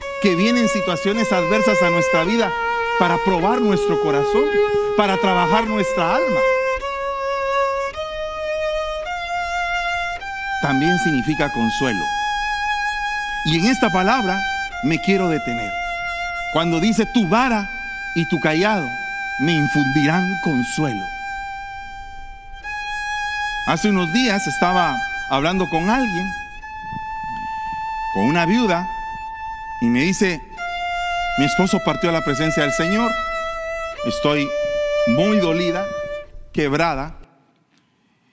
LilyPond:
\new Staff \with { instrumentName = "violin" } { \time 4/4 \tempo 4 = 53 cis''4 c''4 ais'4 gis'4~ | gis'8 ais'8 c''4 cis''4 dis''4 | f''4 g''4 gis''2 | g''4 f''2 g''4~ |
g''1 | gis''4 g''4. gis''4 a''8~ | a''2. f''4 | e''2 d''2 | }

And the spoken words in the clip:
que vienen situaciones adversas a nuestra vida para probar nuestro corazón, para trabajar nuestra alma. También significa consuelo. Y en esta palabra me quiero detener. Cuando dice tu vara y tu callado me infundirán consuelo. Hace unos días estaba hablando con alguien, con una viuda, y me dice, mi esposo partió a la presencia del Señor, estoy muy dolida, quebrada,